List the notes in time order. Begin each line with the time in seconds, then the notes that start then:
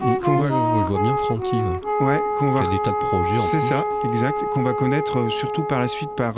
0.00 F#4
0.20 F4
0.47 D#4
0.91 G#4
1.35 F#4
1.81 G#4